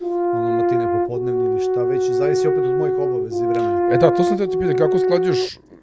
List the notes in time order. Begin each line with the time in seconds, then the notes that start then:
0.00 F4
1.12 F#4
3.30 F4
4.39 F#4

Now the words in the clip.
ono matine popodnevni ili šta već, zavisi opet od mojih obaveza i vremena. E da, to sam te ti pitan, kako sklađuješ